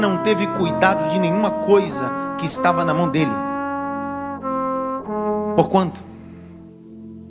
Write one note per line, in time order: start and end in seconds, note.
0.00 0.63 E4
0.63 1.89 D#4
1.89 2.52 C#4
2.53 3.15 C4
3.15 4.40 C#4
4.40 5.03 C4
5.06 5.69 G#3